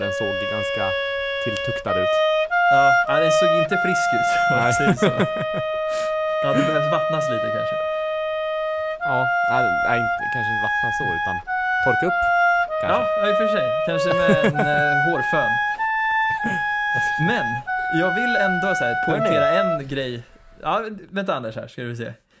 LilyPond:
\new Staff \with { instrumentName = "clarinet" } { \time 4/4 \tempo 4 = 97 cis''2. dis''4 | f''4 dis''4 f''2 | dis''1~ | dis''2~ dis''8 f''4.~ |
f''8 gis''2 fis''4 f''8~ | f''8 dis''2 cis''4 fis''8~ | fis''8 gis''4 a''4 gis''4.~ | gis''8 fis''2~ fis''8 e''4 | }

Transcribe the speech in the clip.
den såg ganska tilltuktad ut. Ja, den såg inte frisk ut, Nej. Ja, det behövs vattnas lite kanske. Ja, nej, nej, inte, kanske inte vattna så utan torka upp. Kanske. Ja, ja, i och för sig. Kanske med en eh, hårfön. Men, jag vill ändå så här, poängtera en grej. Ja, vänta Anders här, ska du se.